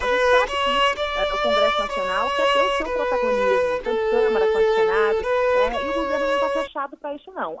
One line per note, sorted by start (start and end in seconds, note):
0.00 0.46 B4
0.48 0.95 C#5
0.96 1.89 D5
1.89 2.84 C#5
2.85 3.80 B4
3.84 5.22 A4
5.22 5.70 B4
5.72 6.68 C#5